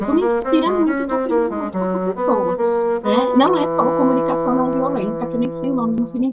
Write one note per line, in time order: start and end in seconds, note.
0.00 0.20 G#3
0.20 0.42 A#3
0.44 0.65 C4
0.65 0.86 G#3
0.86 1.07 C#4
1.08 1.29 C4
1.29 1.49 A#3
1.49 1.71 G#3
1.72 2.15 F#3
2.15 2.57 B3
2.57 3.00 A#3
3.02 3.42 B3
3.42 6.22 E3